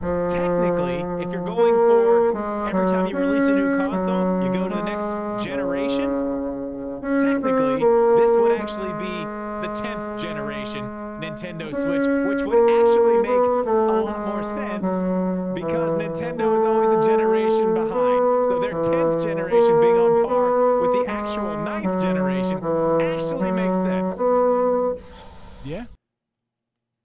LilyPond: \new Staff \with { instrumentName = "bassoon" } { \time 4/4 \tempo 4 = 77 f2 ais4 gis8 fis8 | cis'4 fis4 gis4 cis4~ | cis4 cis'8 c'8 ais4 gis4~ | gis2. cis'4 |
ais4 b8 a8 gis4 fis4 | e4 a2 b4 | e4 ais4 b4 gis4 | fis4 e4 fis4 b4 | }